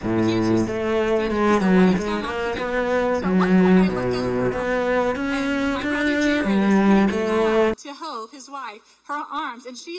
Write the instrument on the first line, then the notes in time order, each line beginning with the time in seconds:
cello
0.03 A2
0.67 A3
1.30 G#3
1.61 F#3
1.97 G#3
2.24 A#3
2.57 B3
3.23 F#3
3.88 B2
4.52 B3
5.15 C#4
5.82 D4
6.44 G3
7.10 A3